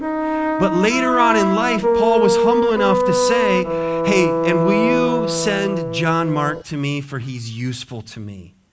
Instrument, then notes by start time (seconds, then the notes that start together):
bassoon
0.00 D#4
0.89 E4
1.81 A#3
2.74 B3
3.62 E3